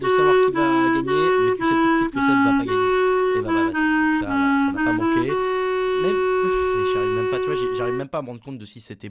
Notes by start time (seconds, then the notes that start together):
0.01 F#4
0.52 E4
1.04 F#4
1.57 E4
2.12 C#4
2.64 F#4
3.44 E4
3.71 D#4
4.25 C#4
4.73 D#4
4.98 E4
5.26 F#4